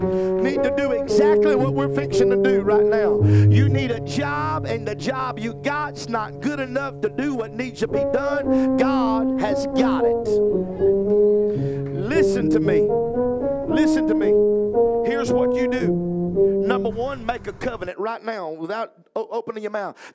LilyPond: \new Staff \with { instrumentName = "tuba" } { \time 4/4 \tempo 4 = 114 fis4 cis'4 gis4 cis4 | g4 gis4 gis,4 cis4~ | cis1~ | cis2. cis'4 |
c'2 cis'8 c'8 ais8 gis8 | fis8 g8 gis4 cis4 g8 dis8 | gis8 ais8 b8 cis'8 dis'4 gis4 | ais4 b4 f4 g4 | }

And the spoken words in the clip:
need to do exactly what we're fixing to do right now. You need a job, and the job you got's not good enough to do what needs to be done. God has got it. Listen to me. Listen to me. Here's what you do. Number one, make a covenant right now without opening your mouth.